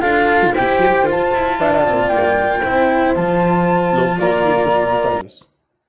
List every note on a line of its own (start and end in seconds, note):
0.00 0.53 D4
0.00 0.53 F4
0.00 0.52 A4
0.00 0.53 F5
0.52 1.04 E4
0.52 1.05 G4
0.52 1.57 C5
0.52 1.07 G5
1.04 1.30 F4
1.04 2.61 F4
1.10 2.08 A5
1.34 1.59 E4
1.59 1.84 D4
1.59 2.61 D5
1.84 2.09 C4
2.08 2.61 A#3
2.08 3.12 G5
2.61 3.16 C4
2.61 3.15 E4
2.61 4.18 C5
3.15 4.19 F3
3.15 5.21 F4
3.15 4.19 A5
4.18 5.21 A#3
4.18 5.21 D5
4.18 5.21 A#5